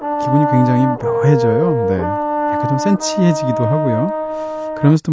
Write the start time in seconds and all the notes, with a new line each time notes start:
0.00 D4
1.00 A#3
2.00 D4
2.98 D#4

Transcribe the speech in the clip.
기분이 굉장히 묘해져요. 네. 약간 좀 센치해지기도 하고요. 그러면서도